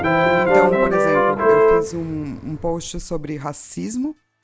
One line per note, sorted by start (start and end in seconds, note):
0.00 0.23 E3
0.00 0.49 E4
0.00 0.91 C5
0.00 0.46 G5
0.24 0.46 F3
0.46 1.39 G3
0.46 0.71 D4
0.46 0.68 F5
0.71 0.91 C4
0.71 0.90 E5
0.90 1.14 G4
0.90 1.37 B4
0.90 1.36 D5
1.14 1.37 F4
1.37 1.88 A3
1.37 1.83 E4
1.37 1.85 A4
1.37 1.84 C5